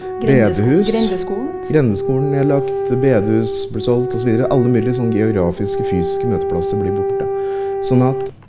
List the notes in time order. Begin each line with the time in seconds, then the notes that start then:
0.00 F#4
1.88 G4
3.72 F#4
5.56 G4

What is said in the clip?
Bedehus Grendeskolen Grendeskolen er lagt, bedehus blir solgt osv. Alle mulige sånne geografiske, fysiske møteplasser blir borte. Sånn at